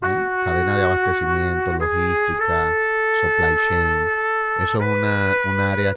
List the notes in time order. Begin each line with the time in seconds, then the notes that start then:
0.02 F#4
1.80 G#4
2.39 A4
4.79 B4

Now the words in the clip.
¿eh? cadena de abastecimiento, logística, supply chain, eso es una, un área